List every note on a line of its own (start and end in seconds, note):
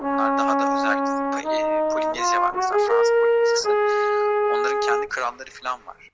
0.00 1.44 C#4
1.44 2.16 D#4
2.16 2.52 F4
2.54 2.72 F#4
2.72 2.88 G#4
2.88 3.60 A#4
3.64 5.08 G#4